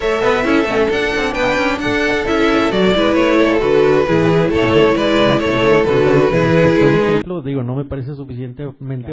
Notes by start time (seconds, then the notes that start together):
0.00 A3 A4 C#5 E5
0.22 B3 B4
0.43 C#4 E4 A4
0.64 A3 C#4
0.90 D4 F#5
1.15 C4
1.32 B3 B4 G5
1.57 C#4
1.79 D4 A4 F#5
2.26 C#4 E4 E5
2.71 F#3 F#4 D5
2.95 G#3 E4 B4
3.14 A3 C#5
3.38 A4
3.60 D3 F#4 B4
4.07 E3 E4 G#4
4.49 A3 A4 C#5
4.95 G#3 B4 D5
5.39 A3 A4 C#5
5.84 D3 F#4 B4
6.30 E3 E4 G#4
6.76 G#3
7.02 D#4